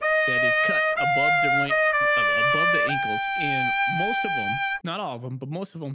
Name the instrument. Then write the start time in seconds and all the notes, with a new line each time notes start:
trumpet
0.01 D#5
0.96 F5
1.69 D#5
1.92 D5
2.88 G5